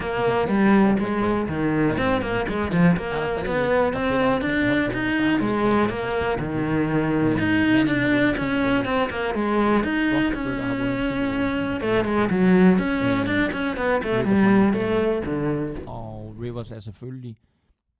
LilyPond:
\new Staff \with { instrumentName = "cello" } { \time 4/4 \tempo 4 = 122 ais4 g4 gis4 dis4 | c'8 ais8 gis8 f8 ais4 b4 | c'4 d'4 dis'4 gis4 | ais4 dis2 dis'4 |
d'4 cis'4 c'8 ais8 gis4 | dis'4 cis'2. | a8 gis8 fis4 cis'4 d'8 cis'8 | b8 a8 g4 a4 d4 | }